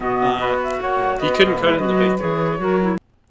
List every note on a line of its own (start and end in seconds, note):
0.00 0.37 B2
0.00 0.39 B3
0.00 0.37 F#4
0.00 0.60 D#5
0.39 0.79 B3
0.39 1.59 F#4
0.39 0.79 B4
0.63 0.81 E5
0.80 1.20 A#3
0.80 1.19 C#5
0.80 1.19 F#5
1.19 1.40 B3
1.19 2.59 B4
1.19 1.59 D#5
1.42 1.60 A#3
1.60 1.79 G#3
1.60 1.78 E4
1.60 1.78 E5
1.78 2.19 F#3
1.78 2.18 F#4
1.78 2.18 D#5
2.18 2.58 E3
2.18 2.58 G#4
2.18 2.98 C#5
2.58 2.98 F#3
2.58 2.78 F#4
2.58 2.98 A#4
2.81 2.98 E4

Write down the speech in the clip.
Uh, yeah. He couldn't cut Uh, it in the Big Ten, so.